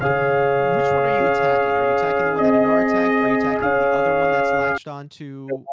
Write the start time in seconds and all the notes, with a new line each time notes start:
0.00 C#3 G#4 C#5 F5
1.19 C#4
2.37 C4 D#5
3.60 C#4 C#5 F5